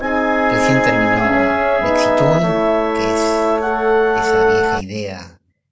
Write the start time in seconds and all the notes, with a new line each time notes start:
0.00 C4 D#4 G#4 G#5
1.19 C#4 E5
1.80 B3 D#4
2.41 A3 E4 C#5
3.60 A4 F#5